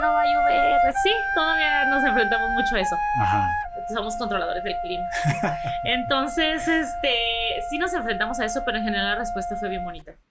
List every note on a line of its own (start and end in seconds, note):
0.00 0.91 F5
0.93 2.75 G5
2.79 3.64 G#5
3.64 10.00 F5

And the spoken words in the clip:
no va a llover. Sí, todavía nos enfrentamos mucho a eso. Ajá. Somos controladores del clima. Entonces, este, sí nos enfrentamos a eso, pero en general la respuesta fue bien bonita.